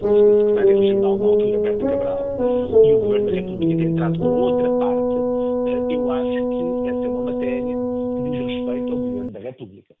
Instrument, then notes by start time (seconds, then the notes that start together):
tuba
0.01 G#3
0.60 G3
1.18 G#3
1.81 C#4
2.38 B3
2.71 A3
3.00 G#3
3.30 F#3
3.58 E3
4.21 B3